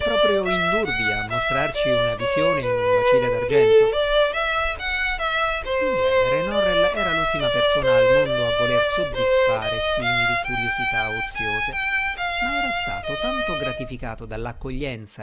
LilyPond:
\new Staff \with { instrumentName = "violin" } { \time 4/4 \tempo 4 = 138 d''4 e''4 fis''4 e''4 | d''4 cis''4 b'2 | a'4 d''4 e''4 fis''4 | e''4 c''2 d''4 |
e''4 d''4 c''4 d''4~ | d''4 c''4 dis''4 f''4 | g''2 gis''4 g''4 | f''2 dis''2 | }